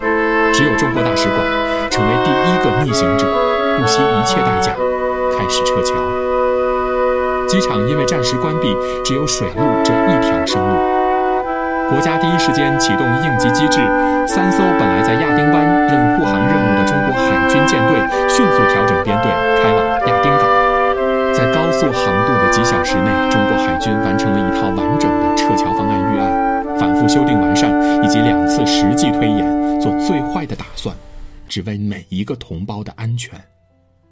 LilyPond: <<
  \new Staff \with { instrumentName = "flute" } { \time 4/4 \tempo 4 = 63 c''4 e''4 fis''4 e''4 | fis''4 dis''2.~ | dis''2 e''4 fis''4 | g''1 |
fis''4 g''2. | f''2 e''4 g''4~ | g''2 a''4. g''8 | fis''1 | }
  \new Staff \with { instrumentName = "oboe" } { \time 4/4 a'4 b'4 c''4 cis''4~ | cis''4 b'2.~ | b'2 a'4 b'4~ | b'2. a'4~ |
a'4 b'4 c''4 d''4 | c''4 d''4 c''4 d''4 | c''4 a'2.~ | a'1 | }
  \new Staff \with { instrumentName = "clarinet" } { \time 4/4 e'2 fis'4 gis'4 | a'4 fis'2.~ | fis'2 e'4 fis'4 | e'2 d'4 e'4 |
d'2 e'4 g'4 | a'4 g'2~ g'8 f'8 | dis'4 e'2. | d'1 | }
  \new Staff \with { instrumentName = "bassoon" } { \time 4/4 a4 gis4 dis'4 cis'8 b16 cis'16 | a8 fis8 b2.~ | b2 cis'4 dis'4 | e'2 b4 cis'4 |
d'4 g4 c'4 b4 | a4 b4 c'4 b4 | c'4 cis'4 d'4 cis'4 | d'1 | }
>>